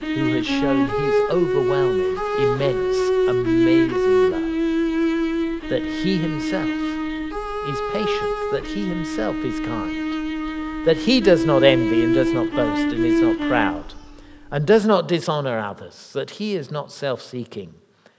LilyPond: \new Staff \with { instrumentName = "viola" } { \time 4/4 \tempo 4 = 139 dis'4 cis'4 gis'4 fis'4~ | fis'4 gis'4 fis'2 | e'4 fis'4 e'2~ | e'4 dis'2.~ |
dis'4 gis'2. | dis'1~ | dis'2 e'2~ | e'4 d'4 e'4 d'4 | }